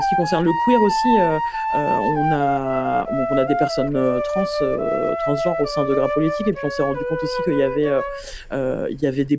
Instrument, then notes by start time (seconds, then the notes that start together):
flute
0.00 G5
0.20 G#5
0.46 A#5
0.88 A5
1.29 A#5
1.52 A5
2.15 G5
2.38 F5
2.62 E5
2.82 F5
3.04 E5
3.46 F5
3.68 E5
3.93 D5
4.77 E5
5.63 D5
6.54 C#5
6.93 B4
7.81 C#5